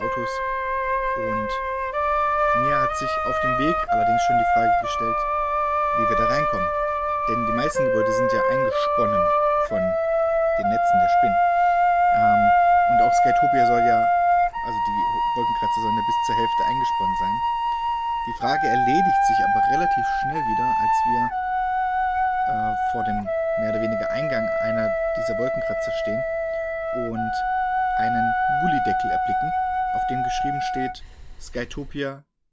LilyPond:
\new Staff \with { instrumentName = "flute" } { \time 4/4 \tempo 4 = 62 c''2 d''4 dis''4 | f''4 d''2. | c''4 d''4 e''4 f''4~ | f''2. ais''4~ |
ais''2. g''4~ | g''4 a''4 fis''2 | e''1 | fis''1 | }